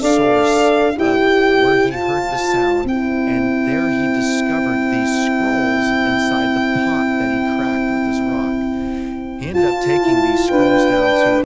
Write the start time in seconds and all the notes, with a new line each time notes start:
0.00 D4 A4 D5 F5
0.92 E4 G4 C5 G5
1.90 F4 A5
2.84 C4 G5
2.90 E4
9.53 F4 A5
10.01 E4
10.47 D4 B4 G5
10.94 D4